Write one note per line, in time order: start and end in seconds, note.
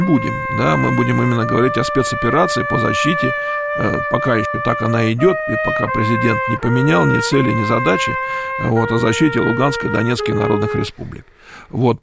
0.00 1.40 C5
1.40 5.15 D5
5.18 5.86 D#5
5.86 6.58 C5
6.62 7.31 A#4
7.31 8.74 C5
8.75 10.18 A#4
10.18 10.89 G#4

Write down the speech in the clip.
будем. Да? Мы будем именно говорить о спецоперации по защите. Пока еще так она идет, пока президент не поменял ни цели, ни задачи вот, о защите Луганской и Донецкой народных республик. Вот,